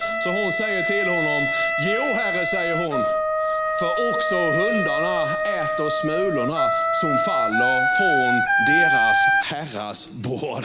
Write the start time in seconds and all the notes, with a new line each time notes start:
0.00 E5
2.91 D#5
6.54 E5
7.51 F#5
8.46 G5